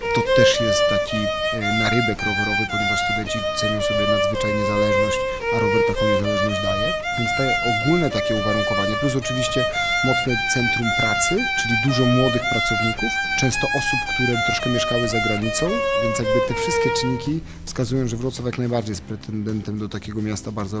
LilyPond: \new Staff \with { instrumentName = "violin" } { \time 4/4 \tempo 4 = 111 ais'8 c''8 d''4 dis''4 f''4 | g''4 f''4 dis''4 d''4 | c''2 ais'4 c''8 d''8 | dis''4 f''2 d''4~ |
d''4 dis''4 f''4 g''4 | f''4 g''4 dis''4 f''4 | g''4 gis''4 g''8 f''8 dis''4 | f''8 dis''8 cis''4 c''8 ais'4. | }